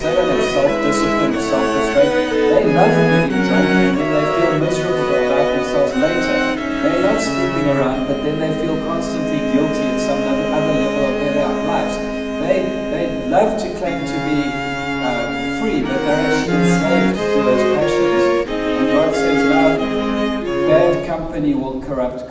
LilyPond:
<<
  \new Staff \with { instrumentName = "violin" } { \time 4/4 \tempo 4 = 91 dis''4 e''4 fis''2 | gis''4 fis''4 e''4 dis''4~ | dis''4 fis''4 e''2 | dis''1~ |
dis''1~ | dis''4 f''2. | fis''4 f''4 dis''4 cis''4 | dis''4 f''4 dis''4 cis''4 | }
  \new Staff \with { instrumentName = "violin" } { \time 4/4 b'2 cis''4 b'8 a'8 | gis'4 ais'4 cis''4 b'4~ | b'4 gis'2.~ | gis'1~ |
gis'1~ | gis'1 | ais'4 gis'8 ais'8 c''4 ais'4 | gis'1 | }
  \new Staff \with { instrumentName = "viola" } { \time 4/4 fis'4 e'2 dis'4 | b4 cis'4 fis'2~ | fis'4 dis'2 cis'4 | c'1~ |
c'1~ | c'4 cis'2. | ais8 c'8 cis'4 gis'8 fis'8 f'4 | dis'4 cis'4 c'4 f'4 | }
  \new Staff \with { instrumentName = "cello" } { \time 4/4 b8 a16 b16 gis4 a4 b4 | e4 fis4 ais4 b4~ | b4 c'4 cis'4 cis4 | gis1~ |
gis1~ | gis4 cis2. | dis4 f8 fis8 gis4 ais4 | c'4 cis'4 gis4 cis4 | }
>>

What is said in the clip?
They don't have self discipline or self restraint. They love getting drunk and then they feel miserable about themselves later. They love sleeping around, but then they feel constantly guilty at some other level of their lives. They, they love to claim to be uh, free, but they're actually enslaved to those passions. And God says, now, bad company will corrupt